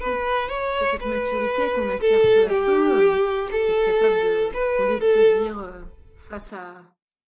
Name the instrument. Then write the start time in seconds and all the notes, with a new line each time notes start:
violin
0.00 B4
0.49 C#5
1.00 B4
2.00 A4
2.49 G4
3.51 A4
4.53 B4
5.00 A4